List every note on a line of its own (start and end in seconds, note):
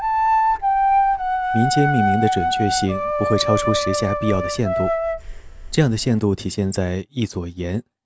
0.00 0.57 A5
0.61 1.16 G5
1.16 2.88 F#5
2.88 4.59 D5
4.62 5.19 E5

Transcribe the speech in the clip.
民间命名的准确性不会超出时下必要的限度，这样的限度体现在一左言、